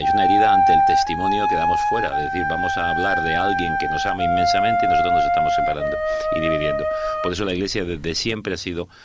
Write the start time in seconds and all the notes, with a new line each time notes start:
0.00 G5
1.03 G#5
2.11 G5
4.18 F5
5.77 D#5